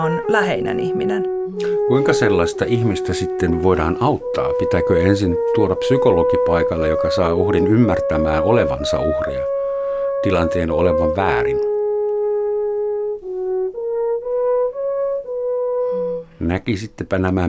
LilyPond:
\new Staff \with { instrumentName = "horn" } { \time 4/4 \tempo 4 = 118 ais'8 gis'8 fis'2 gis'4~ | gis'4 fis'2.~ | fis'16 b'2 ais'4 b'8.~ | b'4~ b'16 cis''4 gis'4 cis''8.~ |
cis''4~ cis''16 dis''4 cis''4.~ cis''16~ | cis''4 c''4 gis'2~ | gis'2 fis'4 ais'4 | b'4 cis''4 b'2 | }